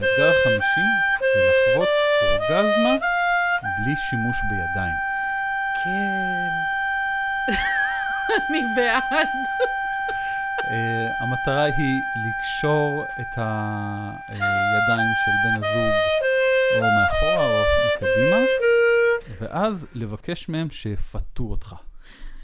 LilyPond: \new Staff \with { instrumentName = "clarinet" } { \time 4/4 \tempo 4 = 100 c''4 g''4 c''4 d''4 | dis''4 f''4 g''2~ | g''1~ | g''1~ |
g''1~ | g''1 | f''4 g''4 dis''4 c''4 | f''8 dis''8 d''4 c''4 ais'4 | }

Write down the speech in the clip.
האתגר החמישי זה לחוות אורגזמה בלי שימוש בידיים. כן. אני בעד. uh, המטרה היא לקשור את הידיים של בן הזוג או מאחורה או מקדימה, ואז לבקש מהם שיפתו אותך.